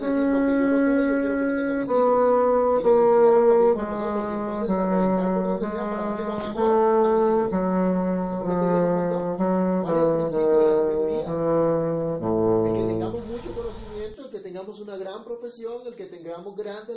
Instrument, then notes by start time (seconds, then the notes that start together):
bassoon
0.00 C#4
1.87 B3
2.83 A#3
3.75 G#3
4.67 F#3
5.60 G#3
6.55 A3
7.51 F#3
8.44 F3
9.37 F#3
9.84 E3
10.30 D#3
11.25 E3
12.19 A2